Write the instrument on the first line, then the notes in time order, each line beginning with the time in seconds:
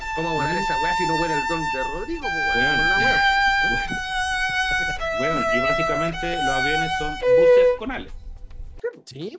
violin
0.00 A5
2.21 G5
3.87 F#5
4.99 E5
6.13 F#5
7.22 B4